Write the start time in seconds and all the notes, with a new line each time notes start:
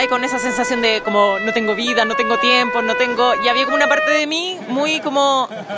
0.00 B4
1.04 E5
1.85 D5
2.11 C#5
2.63 B4
3.16 C#5
3.68 D#5